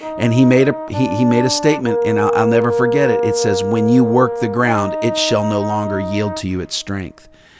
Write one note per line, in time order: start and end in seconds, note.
0.00 0.91 D#4
0.91 1.82 D4
1.82 4.59 A#3
4.60 6.44 D#4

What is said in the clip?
And he made a he, he made a statement, and I'll, I'll never forget it. It says, "When you work the ground, it shall no longer yield to you its strength."